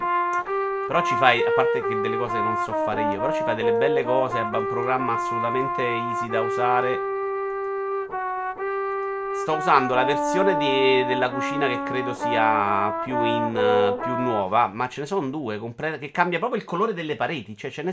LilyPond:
\new Staff \with { instrumentName = "trombone" } { \time 4/4 \tempo 4 = 133 f'4 g'4 f'4 ais'4 | g'4 f'4 dis'8 d'8 dis'4 | ais4 dis'8 f'8 g'4 f'4~ | f'2 g'2~ |
g'2 fis'4 g'4~ | g'4 fis'4 d'2~ | d'4 cis'2 d'4 | e'4 d'4 b4 e'4 | }